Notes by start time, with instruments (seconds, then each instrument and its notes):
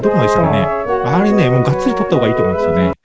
0.00 tuba G#3, saxophone G#4, flute C5 D#5
0.42 tuba C#4, flute C#5 E5
0.85 tuba A#3, saxophone F#4, flute F#5
1.28 tuba B3, flute D#5
1.50 flute B4
1.68 tuba F#3, flute C#5
1.88 flute A#4
2.08 tuba B3, flute B4 D#5
2.35 tuba A3
2.52 tuba G#3, saxophone B3, flute E5
2.76 saxophone C#4